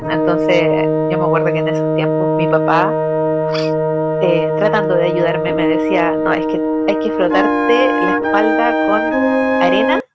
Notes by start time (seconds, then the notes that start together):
0.00 D#3 D#4 A#4 G5
5.49 D#4
7.29 D4 F4 G#5
8.21 D#4 G5
9.11 C4 C5 G#5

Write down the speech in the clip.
Entonces, yo me acuerdo que en esos tiempos mi papá, eh, tratando de ayudarme, me decía, no, es que hay que frotarte la espalda con arena